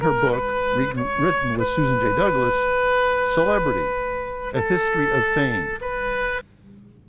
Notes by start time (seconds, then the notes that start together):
0.00 A#4
0.32 B4
0.96 C#5
1.58 B4
4.54 A4
5.81 B4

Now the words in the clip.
her book, written, written with Susan J. Douglas, Celebrity A History of Fame,